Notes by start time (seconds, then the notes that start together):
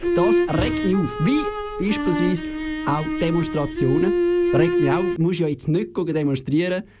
0.03 F4
0.48 D#4
0.92 G#4
1.89 D4
2.36 D#4
3.76 F4